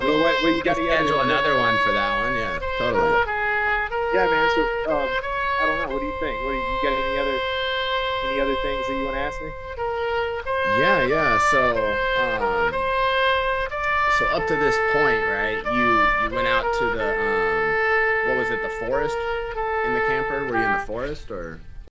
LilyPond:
\new Staff \with { instrumentName = "oboe" } { \time 4/4 \tempo 4 = 92 c''4 cis''2. | c''8 ais'8 gis'4 ais'4. c''8 | cis''4 c''2.~ | c''2. ais'4 |
c''4 d''4 c''4 ais'8 c''8~ | c''4 d''4 a'2 | d''4 c''8 ais'8 a'2~ | a'4 ais'4 a'4. g'8 | }